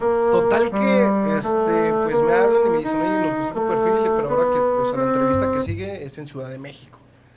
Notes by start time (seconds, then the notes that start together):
0.00 A#3
0.71 G3
1.42 A3
2.10 A#3
2.83 D#4
3.54 A3
4.27 B3
4.94 C4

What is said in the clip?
Total que, este, pues me hablan y me dicen, oye, nos gustó tu perfil, pero ahora que, o sea, la entrevista que sigue es en Ciudad de México.